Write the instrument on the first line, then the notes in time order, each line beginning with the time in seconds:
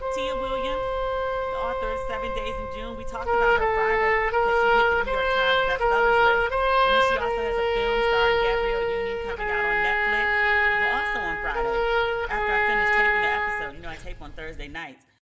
oboe
0.00 C5
3.25 A#4
3.59 A4
4.31 A#4
5.06 C5
5.79 A#4
6.50 C5
7.20 A#4
9.38 G#4
11.54 A#4
12.30 G#4